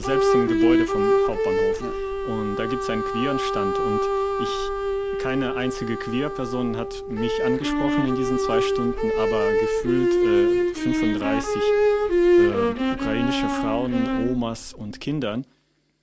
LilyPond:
\new Staff \with { instrumentName = "viola" } { \time 4/4 \tempo 4 = 134 g'4 e'4 g'4 a'4 | g'1~ | g'1~ | g'1 |
a'4 d'4 g'2 | a'2 f'2 | dis'4 cis'8 gis'4. f'4 | ais8 c'8 cis'2 c'4 | }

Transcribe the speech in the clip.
selbst im Gebäude vom Hauptbahnhof. Ja. Und da gibt es einen queeren Stand und ich, keine einzige Queer-Person hat mich angesprochen in diesen zwei Stunden, aber gefühlt äh, 35 äh, ukrainische Frauen, Omas und Kindern.